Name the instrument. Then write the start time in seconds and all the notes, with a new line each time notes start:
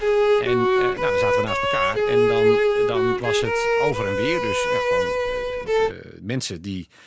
violin
0.00 G#4
0.46 F#4
0.96 B4
1.46 C#5
1.94 G#4
2.93 F#4
3.24 G#4
3.44 A#4
3.92 B4
5.66 A4